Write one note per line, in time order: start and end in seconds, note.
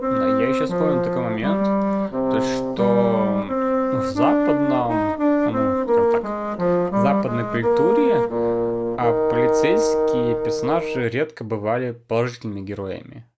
0.00 0.68 C4
0.68 1.37 F3
1.42 2.10 G3
2.10 2.76 C3
2.76 3.45 G3
3.47 4.13 C4
4.13 4.82 D4
4.88 5.18 D#4
5.18 5.52 D4
5.52 5.86 C4
5.86 6.20 A#3
6.22 6.57 G#3
6.57 6.90 F3
6.90 7.25 G3
7.25 7.60 G#3
7.61 8.29 A#3
8.29 8.97 A#2
9.00 11.03 D#3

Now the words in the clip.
Да, я еще вспомнил такой момент, то что в западном, ну, скажем так, в западной культуре а полицейские персонажи редко бывали положительными героями.